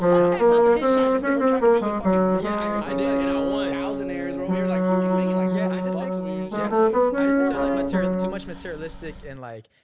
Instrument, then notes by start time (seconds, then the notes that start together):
bassoon
0.00 F3
0.38 A#3
0.80 C4
1.21 C#4
1.39 C4
1.60 A#3
1.80 G#3
2.04 F#3
2.42 G#3
2.84 C#3
4.47 F#3
6.51 G#3
6.69 A3
6.92 B3
7.11 C#4
7.52 C#3
7.91 F#3